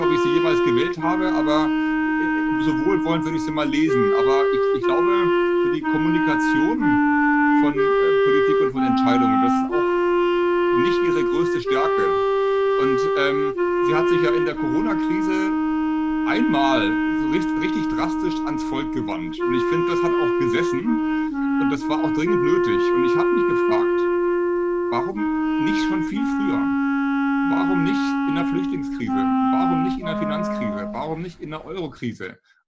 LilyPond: \new Staff \with { instrumentName = "clarinet" } { \time 4/4 \tempo 4 = 62 f'4 dis'2. | g'4 f'4 dis'4 d'4 | g'4 c'4 f'2 | g'2 f'4 dis'4~ |
dis'1 | f'4. dis'8 cis'8 dis'8 f'4~ | f'2 dis'4 cis'4~ | cis'2 c'4 gis4 | }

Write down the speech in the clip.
ob ich sie jemals gewählt habe, aber äh, so wohlwollend würde ich sie mal lesen. Aber ich, glaube, so die Kommunikation von äh, Politik und von Entscheidungen, das ist auch nicht ihre größte Stärke. Und ähm, sie hat sich ja in der Corona-Krise einmal so richtig, richtig drastisch ans Volk gewandt. Und ich finde, das hat auch gesessen. Und das war auch dringend nötig. Und ich habe mich gefragt, warum nicht schon viel früher? Warum nicht in der Flüchtlingskrise? Warum nicht in der Finanzkrise? Warum nicht in der Eurokrise?